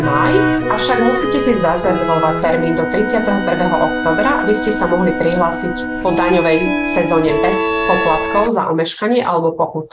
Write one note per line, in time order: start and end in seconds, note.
0.00 0.61 B2
0.00 0.60 D#4
0.00 0.61 F#4
0.00 0.58 B4
0.58 0.91 B3
0.58 1.21 F#4
0.58 7.27 B4
0.58 1.79 D#5
0.92 1.20 A#3
1.20 1.51 G#3
1.20 2.44 G#4
1.54 1.84 F#3
1.83 2.43 E3
1.83 2.42 E5
2.42 6.06 B3
2.42 6.07 D#4
2.42 6.05 F#5
6.05 8.49 E4
6.05 6.63 E4
6.05 7.27 G#5
6.63 7.24 D4
7.25 8.46 A3
7.25 8.49 C#5
7.25 8.48 A5